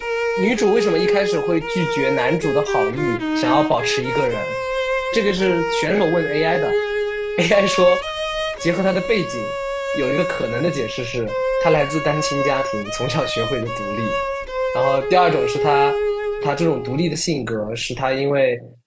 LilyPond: \new Staff \with { instrumentName = "violin" } { \time 4/4 \tempo 4 = 112 ais'4 gis'2 ais'4~ | ais'8 gis'8 g'8 f'8 dis'4 gis'8 ais'8 | c''2 ais'4 gis'4~ | gis'2 cis''4 dis''4 |
cis''1~ | cis''4 c''4 cis''2 | dis''4. cis''4. c''4 | gis'1 | }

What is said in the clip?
女主为什么一开始会拒绝男主的好意，想要保持一个人？这个是选手问 AI 的，AI 说。结合他的背景，有一个可能的解释是，他来自单亲家庭， 从小学会的独立。然后第二种是他，他这种独立的性格是他因为，